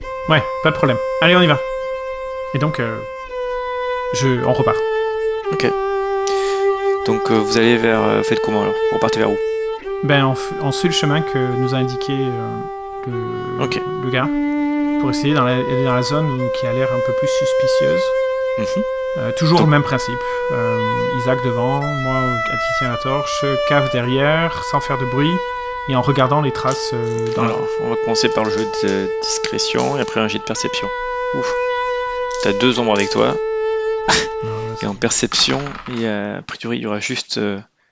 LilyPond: \new Staff \with { instrumentName = "violin" } { \time 4/4 \tempo 4 = 55 c''2. b'4 | a'4 g'2 a'4~ | a'4 g'2. | fis'4 d'4 b'4 c''4~ |
c''2 b'2 | e''4 d''4 b'2 | a'1 | b'2 a'2 | }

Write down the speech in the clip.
ouais, pas de problème. Allez, on y va. Et donc, euh, je, on repart. Ok. Donc, vous allez vers. faites comment alors? Vous repartez vers où? Ben, on, suit le chemin que nous a indiqué euh, le, le gars pour essayer d'aller dans la zone où, qui a l'air un peu plus suspicieuse. Mhm. Euh, toujours le même principe. Euh, Isaac devant, moi qui tient la torche, cave derrière, sans faire de bruit, et en regardant les traces dans Alors, on va commencer par le jeu de discrétion et après un jet de perception. Ouf. T'as deux ombres avec toi. et en perception, et a priori, il y aura juste.